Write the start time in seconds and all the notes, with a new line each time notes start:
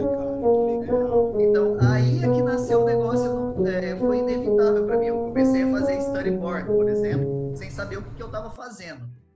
0.00 C#4
0.42 A#3
0.88 B3
1.11 A#3
1.33 G#3
1.79 B2
2.23 B3
2.68 A#3
3.10 B3
3.57 F#3
4.00 B3
4.44 G#3
4.89 A#3
5.35 C4
5.80 C#4
6.23 F#3
6.66 G#3
7.11 C#3